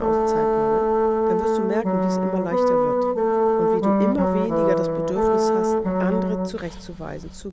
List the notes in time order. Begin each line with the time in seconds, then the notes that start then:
0.00 A3
1.83 F#3
2.48 B3
3.14 A3
3.80 G3
4.16 F#3
4.47 E3
5.14 A3
5.84 F#3